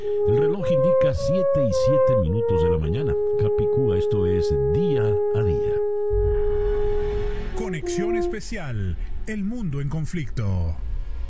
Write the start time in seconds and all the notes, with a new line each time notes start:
0.00 G#4
0.59 C5
1.15 C#5
1.70 C5
2.26 A#4
2.82 G#4
7.51 F#4
7.82 F4